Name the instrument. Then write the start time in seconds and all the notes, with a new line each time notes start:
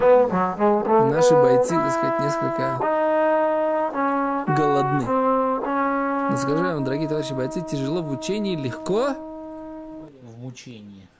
trombone
0.00 B3
0.31 F#3
0.57 G#3
0.86 A3
1.13 B3
1.68 E4
2.82 D#4
3.93 C#4
4.46 F#4
5.05 C4
5.64 C#4
6.74 D#4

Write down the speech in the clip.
Да. И наши бойцы, так сказать, несколько голодны. Но скажу вам, дорогие товарищи бойцы, тяжело в учении, легко В мучении.